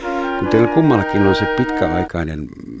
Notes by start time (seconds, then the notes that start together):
0.00 C#4 F4 A#4 F5
0.22 G5
0.42 D4 B4 G#5
0.65 A#4
0.83 D#4 G5
1.23 D#3
1.66 D#4 F#5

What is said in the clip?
kun teillä kummallakin on se pitkäaikainen